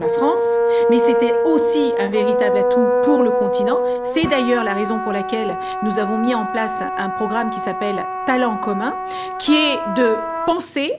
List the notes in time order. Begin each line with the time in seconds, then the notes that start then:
0.00 A#3
2.11 B3
4.22 F#4
9.46 E4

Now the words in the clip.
la France, mais c'était aussi un véritable atout pour le continent. C'est d'ailleurs la raison pour laquelle nous avons mis en place un programme qui s'appelle Talent commun, qui est de penser